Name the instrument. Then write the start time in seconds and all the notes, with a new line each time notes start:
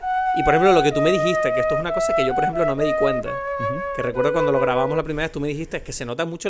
flute
0.00 F#5
0.90 D#5
1.86 E5
2.28 F#5
2.52 E5
2.76 D#5
3.24 C#5
4.13 B4